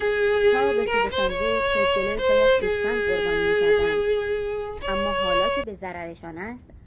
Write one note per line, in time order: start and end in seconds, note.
0.00 0.86 G#4
0.86 1.08 A#4
1.11 1.29 C5
1.29 2.16 C#5
2.18 2.60 C5
2.60 4.78 G#4
4.81 5.64 C#5